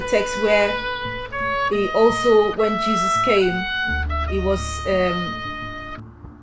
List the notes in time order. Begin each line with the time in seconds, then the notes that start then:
0.00 B4
1.31 C#5
1.71 D#5
2.58 E5
3.41 F#5
4.09 E5
4.27 D#5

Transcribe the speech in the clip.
text where he also, when Jesus came, he was um,